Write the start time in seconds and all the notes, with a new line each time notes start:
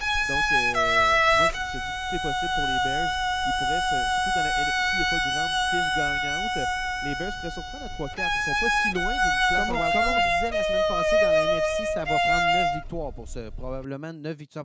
0.00 G#5
0.74 E5
1.53 F#5
8.16 G#5
8.94 F#5
9.74 F5
10.51 D#5
12.05 F5